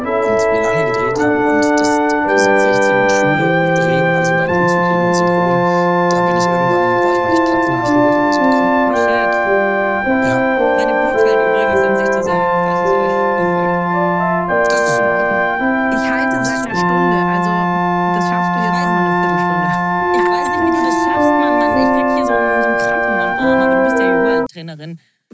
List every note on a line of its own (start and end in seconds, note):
0.00 1.14 C#4
0.00 1.11 E4
0.00 2.24 A4
0.00 1.16 E5
1.16 2.25 D4
1.16 3.39 D4
1.16 2.27 F#5
2.24 3.34 G3
2.24 3.35 B4
2.24 4.47 G5
3.34 4.45 E3
3.34 4.49 G4
3.34 7.81 C5
4.47 6.68 F3
4.47 10.04 F4
4.47 8.91 A5
6.68 7.24 F4
7.28 7.84 E4
7.81 8.38 D4
7.81 10.03 D5
8.38 8.93 C4
8.92 9.45 A#3
8.92 12.25 G5
9.45 10.00 G3
10.04 10.56 C4
10.04 10.58 E4
10.04 13.92 C5
10.56 11.11 A#3
10.56 11.13 D4
11.13 11.69 A3
11.13 12.24 E4
11.70 12.26 G3
12.25 12.82 F3
12.25 15.59 F4
12.25 14.47 A5
12.82 13.37 G3
13.37 14.48 F3
13.92 14.19 D5
14.19 14.47 E5
14.47 15.59 A#3
14.47 15.59 D5
14.47 16.68 G5
15.59 16.70 C4
15.59 16.70 E4
15.59 21.13 C5
16.68 20.00 F3
16.68 23.37 F4
16.68 22.24 A5
20.00 20.56 F4
20.58 21.14 E4
21.13 21.71 D4
21.13 23.36 D5
21.72 22.26 C4
22.26 23.37 A#3
22.26 24.47 G5
23.37 24.47 C4
23.37 24.47 E4
23.37 23.91 C5
23.91 24.47 A#4